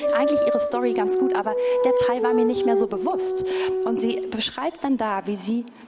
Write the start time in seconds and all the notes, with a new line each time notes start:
0.00 D5
0.71 F#4
1.45 B4
2.17 A4
2.52 G4
2.90 F#4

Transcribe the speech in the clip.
eigentlich ihre Story ganz gut, aber der Teil war mir nicht mehr so bewusst. Und sie beschreibt dann da, wie sie